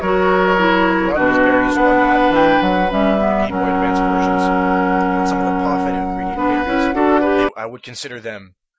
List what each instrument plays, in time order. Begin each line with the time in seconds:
0.00 bassoon F#3, clarinet F#4, oboe A#4, flute C#5
0.57 clarinet E4
1.14 bassoon B2, clarinet D4, oboe F#4, flute B4
1.74 bassoon B3, oboe B4, flute F#5
2.29 bassoon E3, flute G5
2.61 bassoon F#3, flute F#5
2.88 bassoon G3, clarinet C#4, flute E5
3.18 clarinet B3
3.47 bassoon F#3, clarinet C#4, oboe A#4, flute F#5
6.34 bassoon B3, clarinet D4, oboe B4
6.65 bassoon C#4, clarinet E4
6.93 bassoon D4, clarinet F#4, oboe A4
7.20 clarinet G4, oboe B4